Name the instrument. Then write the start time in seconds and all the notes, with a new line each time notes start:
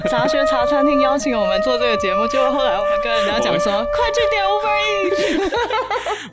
flute
0.00 D#5
0.57 D5
1.20 D#5
1.79 D5